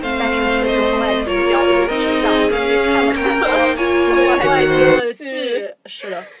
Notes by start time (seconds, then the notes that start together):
0.00 A3 C4 C5 F5
0.66 D#5
1.26 A#3 F4 A#4 C#5
1.88 C4 D#4 D#5
2.21 G#4
2.50 C#4 F5
3.12 A#3 A#4 G5
3.44 D#4 C5
3.76 F4 C#5 G#5
4.41 D#3 F#4 F#5
4.68 C5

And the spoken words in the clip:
但是却对婚外情了如指掌，就是因为看了太多就是婚外情的剧。”是的，